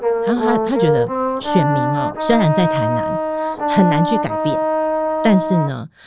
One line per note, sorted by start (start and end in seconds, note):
0.00 0.36 A#3
0.38 0.71 A3
0.71 1.06 A#3
1.06 1.42 C4
1.43 2.14 D4
2.15 3.58 D#4
3.59 4.28 D4
4.28 5.70 D#4